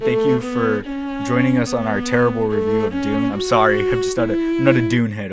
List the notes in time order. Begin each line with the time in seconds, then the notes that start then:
0.00 A3
0.41 B3
0.85 C#4
1.65 B3
2.52 A3
2.91 C#4
3.33 F#4
4.16 E4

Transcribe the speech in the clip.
Thank you for joining us on our terrible review of Dune. I'm sorry, I'm just not a I'm not a Dune head.